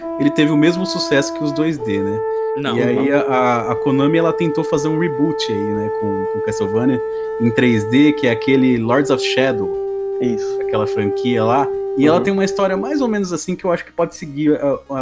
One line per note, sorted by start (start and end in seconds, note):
0.00 1.75 E4
1.78 2.65 A4
2.65 3.51 G#4
3.51 8.81 A4
8.84 13.21 G4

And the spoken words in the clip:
ele teve o mesmo sucesso que os 2D, né? Não. e aí a- a, a Konami, ela tentou fazer um reboot aí, né, com, com Castlevania em 3D, que é aquele Lords of Shadow, Isso. aquela franquia lá. E ela Uhum. tem uma história mais ou menos assim que eu acho que pode seguir a, a